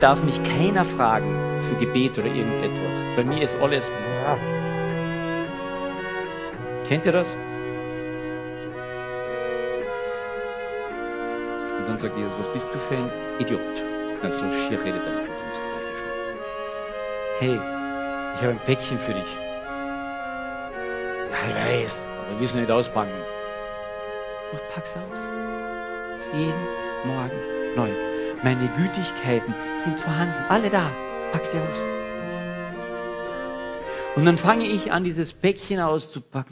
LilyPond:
<<
  \new Staff \with { instrumentName = "clarinet" } { \time 4/4 \tempo 4 = 55 fis'4 b'4 cis''4 d''4 | cis''2 b'2 | dis''4 f''2 dis''4~ | dis''4 f''8 dis''8 cis''4 dis''4 |
f''4 dis''4 f''4 fis''8 f''8 | dis''2. f''4 | cis''4 c''4 f''4 g''8 f''8 | dis''2 d''4 c''8 d''16 dis''16 | }
  \new Staff \with { instrumentName = "violin" } { \time 4/4 cis'4 fis'4 gis'8 ais'8 b'4~ | b'4 ais'4 fis'2 | b'2 f'4 fis'4 | gis'2 ais'8 cis''4 c''8 |
cis''4 dis''4 cis''2~ | cis''4 c''2. | ais'4 a'4 ais'2 | c''2 ais'2 | }
  \new Staff \with { instrumentName = "cello" } { \time 4/4 ais4 b4 e'4 fis'4 | g'8 e'8 cis'8 fis'16 e'16 dis'2 | fis'4 gis'4 d'4 ais4 | dis'4 cis'8 dis'8 f'4 gis'4~ |
gis'2. fis'8 gis'8 | ais'4 gis'2 f'4~ | f'4 dis'4 f'4 dis'8 f'8 | g'4 f'2 g'8 dis'8 | }
  \new Staff \with { instrumentName = "double bass" } { \time 4/4 e4 d4 cis4 b,4 | e4 fis4 b,2 | b8 ais8 gis4 ais4 dis4 | c'4 cis'4 ais4 gis4 |
cis'4 c'4 cis'8 c'8 ais8 gis8 | fis4 gis2 a4 | ais4 c'4 d'4 dis'8 d'8 | c'8 ais8 a8 f8 ais8 c'8 dis'8 c'8 | }
>>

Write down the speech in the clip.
darf mich keiner fragen für Gebet oder irgendetwas. Bei mir ist alles. Kennt ihr das? Und dann sagt Jesus, was bist du für ein Idiot? Na, so schier redet er nicht mit uns, das weiß ich schon. Hey, ich habe ein Päckchen für dich. Ja, ich weiß, aber wir müssen nicht auspacken. Doch pack's aus. ist jeden Morgen neu. Meine Gütigkeiten sind vorhanden, alle da. Pack sie aus. Und dann fange ich an, dieses Päckchen auszupacken